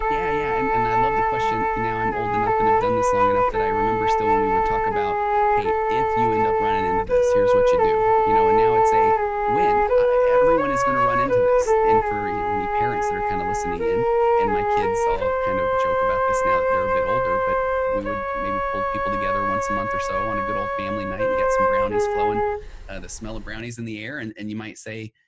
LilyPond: \new Staff \with { instrumentName = "flute" } { \time 4/4 \tempo 4 = 85 a'2. gis'8 a'8 | b'4 a'2 gis'4 | a'2 b'4 a'4~ | a'4 gis'4 b'4 cis''4 |
b'8 a'8 gis'2~ gis'8 ais'8~ | ais'8 gis'8 ais'8 c''2~ c''8~ | c''4. cis''2~ cis''8~ | cis''2 c''4 gis'4 | }